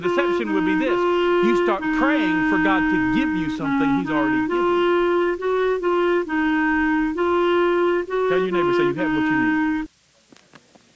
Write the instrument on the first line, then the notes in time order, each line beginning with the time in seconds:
clarinet
0.00 F4
0.43 D#4
0.85 F4
1.78 D#4
3.59 C#4
4.03 D#4
4.47 F4
5.38 F#4
5.79 F4
6.25 D#4
7.14 F4
8.07 F#4
8.49 F4
8.94 D#4